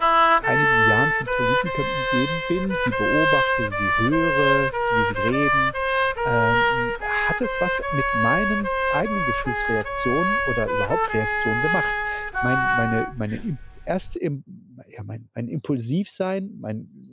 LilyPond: \new Staff \with { instrumentName = "oboe" } { \time 4/4 \tempo 4 = 146 e'4 a'2 b'4 | c''2~ c''8 b'8 c''4~ | c''4 d''4 c''4. ais'8~ | ais'8 c''8 d''4 c''4 ais'4~ |
ais'4 gis'4 c''4 cis''4~ | cis''4 c''4 cis''4 gis'4 | cis''2 b'8 a'8 gis'4~ | gis'2 fis'2 | }